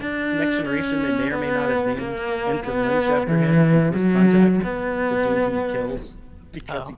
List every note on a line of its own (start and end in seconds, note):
0.00 0.65 D4
0.65 1.31 C#4
1.31 1.97 B3
1.98 2.64 A#3
2.64 3.26 B3
3.26 3.92 E3
3.94 4.60 F#3
4.63 5.95 B3